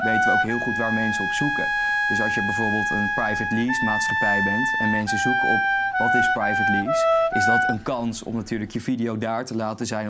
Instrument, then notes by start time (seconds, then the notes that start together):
clarinet
0.00 F#5
0.47 G#5
3.67 A5
5.05 G5
5.92 F#5
6.39 G5
6.85 E5
7.30 F#5